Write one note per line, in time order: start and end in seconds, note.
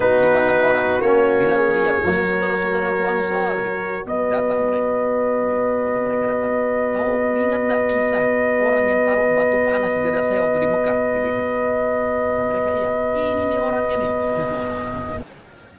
0.00 1.00 B3
0.00 1.01 D#4
0.00 1.55 F#4
0.00 1.01 B4
1.00 2.02 A#3
1.00 2.02 C#4
1.00 4.06 C#5
1.55 2.04 G#4
2.02 4.04 F#3
2.02 15.23 F#4
2.02 4.07 A#4
4.04 15.23 B3
4.04 15.23 B4
4.04 15.23 D#5